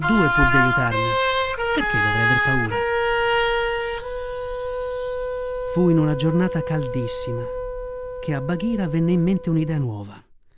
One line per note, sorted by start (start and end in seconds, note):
0.01 0.90 F4
0.90 1.57 C5
1.57 1.79 A#4
1.79 2.68 G#4
2.70 4.01 A#4
4.01 9.83 B4